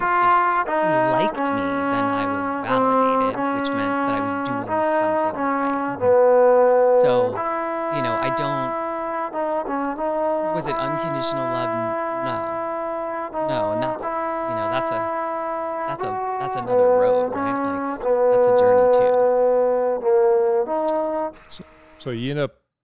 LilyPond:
\new Staff \with { instrumentName = "trombone" } { \time 4/4 \tempo 4 = 90 f'4 dis'4 cis'2 | c'4 cis'2 dis'4 | cis'4 b2 e'4~ | e'2 dis'8 cis'8 dis'4 |
e'1 | dis'4 e'2. | fis'4 b4 cis'4 b4~ | b2 ais4 dis'4 | }